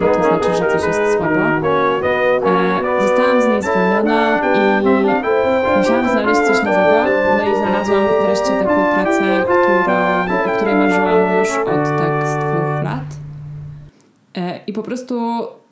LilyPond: <<
  \new Staff \with { instrumentName = "trumpet" } { \time 4/4 \tempo 4 = 149 gis'4. ais'8 b'4 ais'4 | cis''4 dis''4 cis''4 d''4~ | d''4 a''4 fis''4 g''4 | e''8 f''8 g''2~ g''8 f''8~ |
f''8 g''4 a''4 ais''4.~ | ais''4. a''4 g''4 a''8~ | a''8 g''4 a''8 g''8 f''4 e''8~ | e''4 d''2. | }
  \new Staff \with { instrumentName = "horn" } { \time 4/4 dis'4 gis'8 g'8 gis'4 fis'4~ | fis'1~ | fis'4 a'2 g'4~ | g'4 c''2 b'8 a'8~ |
a'8 d''4 c''4 ais'8 c''8 d''8~ | d''2. c''4~ | c''8 d''4 a'2~ a'8~ | a'1 | }
  \new Staff \with { instrumentName = "trombone" } { \time 4/4 b8 cis'8 dis'2. | cis'4 b4 cis'4 b4~ | b4 e'4 d'2 | c'8 d'8 e'4 f'8 g'8 e'8 f'8 |
e'8 d'2. g'8~ | g'4. f'4 g'4 f'8~ | f'4. e'4. d'4~ | d'8 cis'8 fis'2. | }
  \new Staff \with { instrumentName = "tuba" } { \time 4/4 gis8 ais8 b8 ais8 gis4 dis4 | ais4 b4 ais4 b4~ | b4 cis'4 d'4 b4 | c'4 a8 c'8 d'8 e'8 c'8 d'8 |
c'8 ais8 a8 g8 fis8 g8 fis8 g8 | a8 ais8 c'8 d'4 e'4 f'8~ | f'8 b4 cis'4 d'4 a8~ | a4 d2. | }
>>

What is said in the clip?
no to znaczy, że coś jest słabo. E, zostałam z niej zwolniona i musiałam znaleźć coś nowego. No i znalazłam wreszcie taką pracę, którą, o której marzyłam już od tak z dwóch lat. E, I po prostu